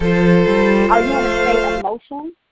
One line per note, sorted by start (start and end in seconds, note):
0.00 0.45 F3
0.00 1.82 F4
0.00 0.90 A4
0.00 0.92 C5
0.46 0.89 G3
0.89 1.80 A3
0.89 1.81 C5
0.89 1.82 F5